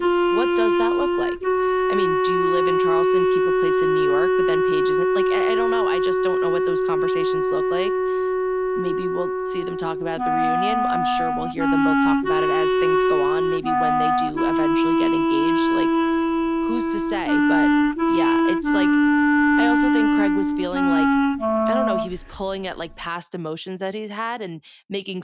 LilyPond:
\new Staff \with { instrumentName = "clarinet" } { \time 4/4 \tempo 4 = 87 f'2 fis'2~ | fis'1~ | fis'1~ | fis'2~ fis'8. b4~ b16~ |
b8. cis'4 fis'2 b16~ | b8. e'2.~ e'16~ | e'4 d'4 e'4 d'4~ | d'2 cis'4 a4 | }